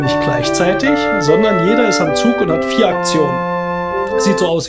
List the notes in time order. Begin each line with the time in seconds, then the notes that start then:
0.00 D4 F#4 D5 A5
0.41 E4 G4 G5
0.63 C#5
0.83 D4 A4 D5 F5
1.25 A3 C#5 E5
1.65 D4 D5 F5
2.05 B3 G4 G5
2.47 C4 C5 E5
2.86 F3 F4 A5
3.91 G3
4.09 A3 C4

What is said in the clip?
nicht gleichzeitig, sondern jeder ist am Zug und hat vier Aktionen. Sieht so aus,